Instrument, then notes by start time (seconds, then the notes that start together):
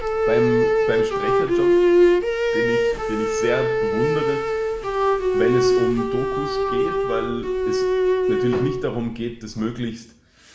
viola
0.00 A4
1.10 G4
1.48 F4
2.22 A#4
2.97 A4
4.83 G4
5.20 F#4
5.96 G4
7.42 F#4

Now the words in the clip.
beim, beim Sprecherjob, den ich, den ich sehr bewundere, wenn es um Dokus geht, weil es natürlich nicht darum geht, das möglichst